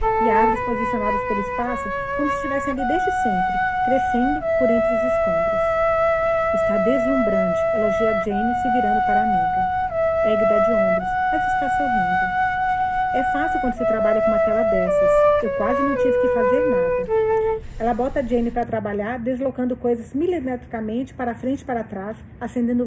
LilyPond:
\new Staff \with { instrumentName = "flute" } { \time 4/4 \tempo 4 = 109 a'4 b'2 cis''4~ | cis''4 fis''2. | e''1~ | e''2. fis''4~ |
fis''2 e''2 | fis''1~ | fis''4 e''2 d''4 | cis''4 b'2 a'4 | }